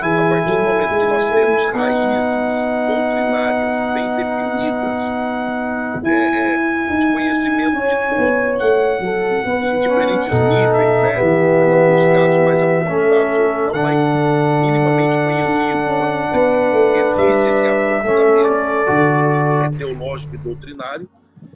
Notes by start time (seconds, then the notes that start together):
0.00 E3 E4 G#4 G#5
0.45 F#3 A4
0.89 G#3 B4
1.30 A3
1.72 B3 D#4 F#5
6.01 E4 G#5
6.89 D#4
7.73 C#4 C#5
8.17 B3
8.59 A3 F#5
9.00 F#3 A4
9.44 B3 B4
9.87 C#4
10.28 B2 D#4 A4
10.73 E5
11.14 B3 G4
11.21 E3
12.86 A3 C#4 A4
13.73 D3 D4 F#5
15.45 D4
15.86 C#4
16.30 B3 B4
16.72 A3
17.17 G3 E5
18.02 A3 C#4 A4
18.43 D5
18.86 D3 F#4